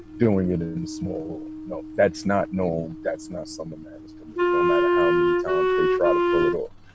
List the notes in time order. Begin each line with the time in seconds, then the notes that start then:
0.00 D#4
4.36 F4
5.44 F#4
6.00 F4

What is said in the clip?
doing it in the small room. No, that's not NOME. That's not Summer Madness to me. No matter how many times they try to pull it off,